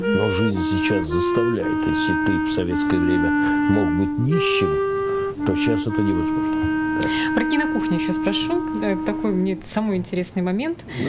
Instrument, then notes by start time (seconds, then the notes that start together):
clarinet
0.00 A#4
0.52 D#4
1.07 F4
1.58 D#4
2.67 D4
4.28 G4
5.35 D4
5.85 D#4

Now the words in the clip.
Но жизнь сейчас заставляет. Если ты в советское время мог быть нищим, то сейчас это невозможно. Про кинокухню еще спрошу. Э, такой мне самый интересный момент.